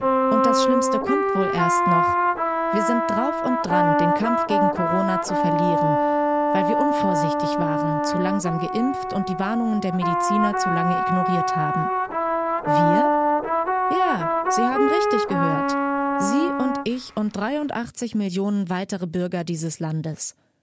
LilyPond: \new Staff \with { instrumentName = "trombone" } { \time 4/4 \tempo 4 = 114 c'2 g'4 f'4~ | f'8 e'2~ e'8 d'4 | e'8 d'8 e'4 d'2~ | d'1 |
fis'2. f'4 | fis'2. e'4 | d'4. e'8 fis'4 e'8 fis'8 | gis'4 cis'2. | }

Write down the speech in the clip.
Und das Schlimmste kommt wohl erst noch. Wir sind drauf und dran, den Kampf gegen Corona zu verlieren, weil wir unvorsichtig waren, zu langsam geimpft und die Warnungen der Mediziner zu lange ignoriert haben. Wir? Ja, Sie haben richtig gehört. Sie und ich und 83 Millionen weitere Bürger dieses Landes.